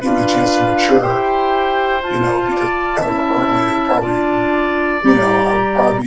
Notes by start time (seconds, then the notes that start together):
0.00 D4 F4 B4 F5
1.00 E4 G4 C5 G5
2.02 F4 A5
2.50 D5
3.01 C#4 E4 E5
4.00 D4 F4 D5
5.01 G3 G4 A#5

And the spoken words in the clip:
gave me a chance to mature you know because I had him early it probably you know i would probably